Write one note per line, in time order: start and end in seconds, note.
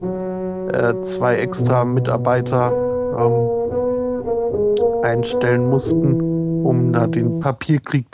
0.01 1.57 F#3
1.57 2.64 B2
2.65 3.16 B3
3.16 3.70 A#3
3.70 4.23 B3
4.25 4.52 A#3
4.52 4.78 G#3
4.78 5.30 A#3
5.30 5.83 B3
5.86 7.43 E3